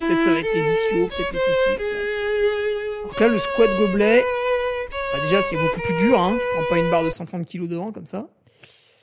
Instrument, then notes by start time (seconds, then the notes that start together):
violin
0.01 E4
0.42 A4
1.10 C#5
1.33 C5
1.77 G#4
3.12 C#5
3.98 B4
4.91 C#5
5.53 B4
5.77 A#4
6.24 B4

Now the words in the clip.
Peut-être ça va être les ischios, peut-être les fessiers, etc., Alors que là, le squat gobelet, bah déjà, c'est beaucoup plus dur. Hein. Tu prends pas une barre de 130 kg devant comme ça.